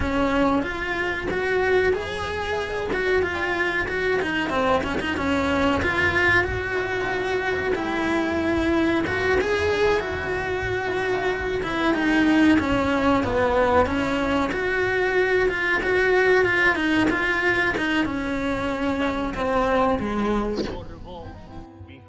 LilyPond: \new Staff \with { instrumentName = "cello" } { \time 4/4 \tempo 4 = 93 cis'4 f'4 fis'4 gis'4~ | gis'8 fis'8 f'4 fis'8 dis'8 c'8 cis'16 dis'16 | cis'4 f'4 fis'2 | e'2 fis'8 gis'4 fis'8~ |
fis'2 e'8 dis'4 cis'8~ | cis'8 b4 cis'4 fis'4. | f'8 fis'4 f'8 dis'8 f'4 dis'8 | cis'2 c'4 gis4 | }